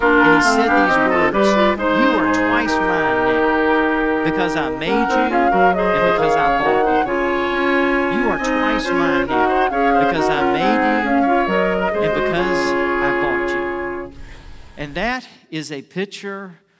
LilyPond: <<
  \new Staff \with { instrumentName = "flute" } { \time 4/4 \tempo 4 = 136 ais'4 f''4 dis''4 d''4 | c''2 ais'2~ | ais'2. fis''4 | f''4 dis''4 f''4 fis''4 |
gis''1~ | gis''4 fis''4 f''4 fis''4~ | fis''4 f''4 dis''2 | cis''1 | }
  \new Staff \with { instrumentName = "oboe" } { \time 4/4 f'4. g'4 a'8 b'4 | c''4 gis'4 g'2~ | g'2. ais'4 | gis'8 ais'8 c''4 cis''4. c''8 |
cis''2. dis''4 | c''16 cis''16 c''8 ais'8 c''8 cis''8 c''8 ais'4 | gis'4. cis''4~ cis''16 ais'16 c''4 | gis'1 | }
  \new Staff \with { instrumentName = "clarinet" } { \time 4/4 d'4 c'8 d'8 dis'8 f'8 g'8 f'8 | dis'1~ | dis'2. cis'8 dis'8 | f'8 fis'8 gis'2 fis'8 dis'8 |
f'2. dis'4 | f'4 fis'4 gis'4 fis'8 f'8 | dis'4 cis'8 f'8 ais'4 gis'8 fis'8 | f'1 | }
  \new Staff \with { instrumentName = "bassoon" } { \time 4/4 ais4 a8 b8 c'4 g4 | gis4 gis,4 dis2~ | dis2. ais8 c'8 | cis'8 fis4 f8 dis8 cis8 dis4 |
cis4 cis'2 c'4 | cis'4 dis'4 cis'4 dis'8 cis'8 | c'4 cis'4 fis4 gis4 | cis1 | }
>>